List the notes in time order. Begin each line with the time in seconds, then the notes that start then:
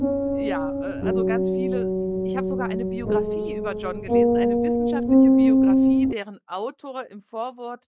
0.00 C#4
1.02 F#3
3.06 G#3
4.08 A#3
5.08 C4